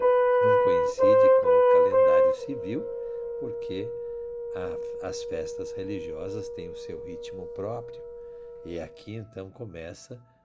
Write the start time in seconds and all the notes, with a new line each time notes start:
0.00 B4
0.98 C5
1.43 B4
1.91 C5
2.38 A#4